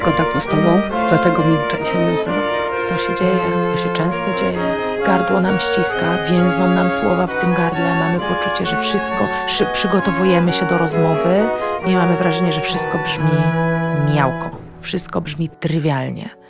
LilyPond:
<<
  \new Staff \with { instrumentName = "clarinet" } { \time 4/4 \tempo 4 = 132 d''4 dis''4 f''4 d''4 | dis''4 d''4 c''2~ | c''4 cis''4 dis''4 f''4 | fis''2 f''2 |
fis''8 gis''8 a''4 gis''4 fis''8 gis''8 | a''4 gis''2 fis''4 | e''4 dis''4 cis''2 | a''4 gis''2. | }
  \new Staff \with { instrumentName = "violin" } { \time 4/4 ais'2 c''4. ais'8~ | ais'8 a'8 ais'2 a'4~ | a'4 ais'4 gis'2 | cis''4 dis''4 cis''2 |
b'4 cis''4 d''4 cis''4~ | cis''4 dis''4 cis''8 b'8 ais'4 | gis'4 fis'8 gis'8 ais'2 | b'1 | }
  \new Staff \with { instrumentName = "trombone" } { \time 4/4 f'4 g'4 f'2 | dis'4 f'2.~ | f'2 dis'4 cis'4 | ais'4 gis'2. |
fis'2 f'4 fis'4~ | fis'2 f'4 cis'4 | b8 cis'8 dis'8 f'8 fis'2~ | fis'4 e'2. | }
  \new Staff \with { instrumentName = "double bass" } { \time 4/4 ais4 g4 a4 ais4 | c'4 d'8 dis'8 f'4 f4~ | f4 ais8 c'8 cis'8 c'8 cis'8 c'8 | ais4 c'4 cis'2 |
dis'4 cis'4 gis4 a4 | fis4 b4 cis'4 fis4 | gis8 ais8 b4 fis2 | dis4 e2. | }
>>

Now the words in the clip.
kontaktu z tobą, dlatego milczę i się nie odzywam. To się dzieje, to się często dzieje. Gardło nam ściska, więzną nam słowa w tym gardle, mamy poczucie, że wszystko, przygotowujemy się do rozmowy i mamy wrażenie, że wszystko brzmi miałko, wszystko brzmi trywialnie.